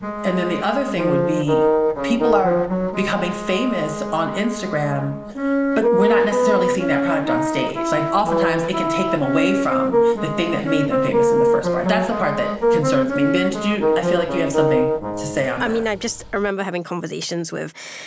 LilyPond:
\new Staff \with { instrumentName = "bassoon" } { \time 4/4 \tempo 4 = 124 gis2 f4 dis4 | cis8 dis8 f8 fis8 gis2~ | gis2. cis'4 | ais4 b4 cis'4 dis'4 |
e'4 e4 e'4 cis'4 | c'8 ais8 gis4 cis'8 c'8 ais4 | f8 fis8 gis4 ais8 c'8 cis'4 | gis8 dis8 f8 cis8 dis4 gis,4 | }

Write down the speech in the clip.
And then the other thing would be people are becoming famous on Instagram, but we're not necessarily seeing that product on stage. Like oftentimes it can take them away from the thing that made them famous in the first part. That's the part that concerns me. Ben, did you I feel like you have something to say on I that. mean, I just remember having conversations with